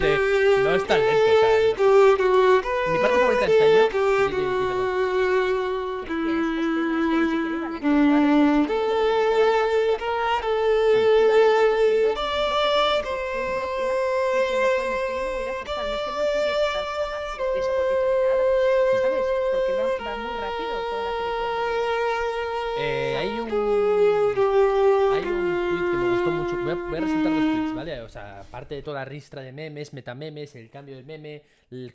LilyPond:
\new Staff \with { instrumentName = "violin" } { \time 4/4 \tempo 4 = 69 g'4 a'4 g'8 fis'8 b'4 | a'8 g'8 fis'2 e'4~ | e'4 d'4 a'4. ais'8 | a'2 d''4 c''4~ |
c''2 d''2 | c''2. ais'4~ | ais'2. gis'4 | g'4 f'2 dis'4 | }